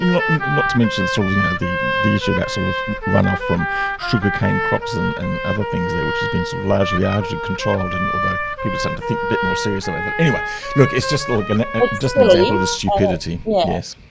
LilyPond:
\new Staff \with { instrumentName = "oboe" } { \time 4/4 \tempo 4 = 150 ais'8 a'8 g'4 c''4 d''4 | c''4. b'8 c''4. a'8 | g'8 b'8 g'4 f'8 g'8 a'4 | ais'4 c''4 ais'2~ |
ais'4 d''8 dis''8 ais'4 c''8 d''8~ | d''4. c''4 ais'4.~ | ais'8 gis'2 cis''4 c''8 | cis''8 dis''8 cis''4 b'4 ais'4 | }